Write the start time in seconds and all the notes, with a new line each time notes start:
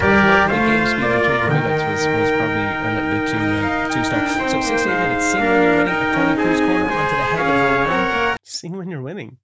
0.00 G3 G4 A#4 D5
0.47 A3 F4 C5 F5
1.00 A#3 D5
1.28 A#4
1.48 D#3 D#4 G5
3.37 D#4
3.62 F5
3.88 G5
4.11 D4
4.38 C4 C5
4.63 A#3
4.87 G#3 F5
5.38 A#3 D4 A#4
5.86 D#4 G5
6.12 C#4
6.37 C4 G#4 G#5
6.88 G#3 G#4 C5
7.36 C#4 C#5 F5
7.85 C4 A#4 F#5
8.12 A#3